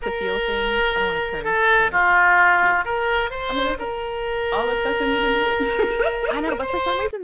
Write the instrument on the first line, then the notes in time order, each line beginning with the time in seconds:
oboe
0.02 A#4
1.43 A4
1.91 F4
2.85 A#4
3.30 C5
3.79 A#4
6.61 C5